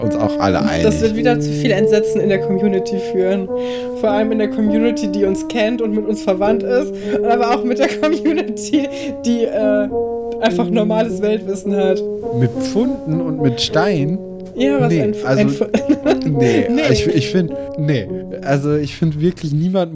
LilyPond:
\new Staff \with { instrumentName = "tuba" } { \time 4/4 \tempo 4 = 103 d'2 d4 a4 | ais2 b4 c'4 | d'4 dis'2 g4 | gis2. cis'4~ |
cis'8 c'8 ais4 f4 fis4 | gis4 ais8 c'8 cis'8 c'8 ais8 gis8 | fis4 gis2 cis'8 c'8 | ais4 gis4 cis'4 fis4 | }